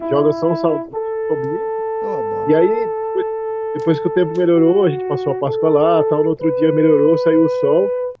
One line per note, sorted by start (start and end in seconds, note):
0.00 0.90 E4
0.92 4.54 A4
4.54 5.45 F#4
5.45 6.36 A4
6.39 8.15 B4